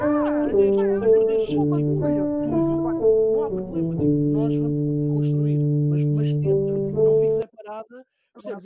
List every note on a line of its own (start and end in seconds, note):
0.00 0.48 D4
0.51 1.01 G3
1.01 1.48 A3
1.48 1.98 D3
2.01 2.50 D4
2.51 3.00 E4
3.00 3.49 A3
3.49 3.72 F#3
3.72 3.97 E3
3.98 6.43 D3
6.43 6.93 G3
6.94 7.42 A3